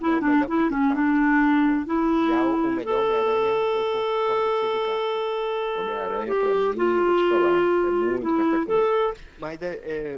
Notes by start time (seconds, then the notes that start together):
0.00 E4
0.20 D4
0.47 E4
0.70 C#4
0.94 D4
1.85 E4
2.83 A4
6.27 G4
6.76 F4
8.21 E4
8.66 A4